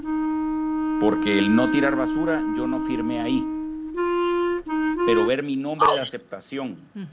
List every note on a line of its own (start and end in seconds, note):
0.00 3.94 D#4
3.94 4.60 F4
4.66 4.95 D#4
4.95 5.28 F4